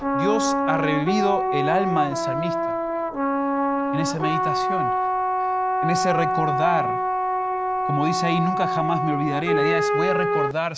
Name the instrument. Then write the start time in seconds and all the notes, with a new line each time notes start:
trombone
0.00 C#4
1.05 F#4
2.10 E4
3.13 C#4
4.20 F#4
9.46 G#4